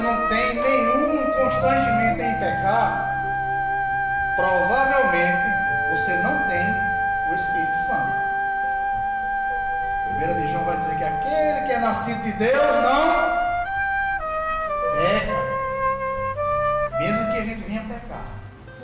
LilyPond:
\new Staff \with { instrumentName = "flute" } { \time 4/4 \tempo 4 = 110 dis''4 d''4 dis''4 f''4 | g''1~ | g''1~ | g''1~ |
g''1~ | g''2. f''4~ | f''4 g''4 dis''4 d''4 | c''2 d''4 e''4 | }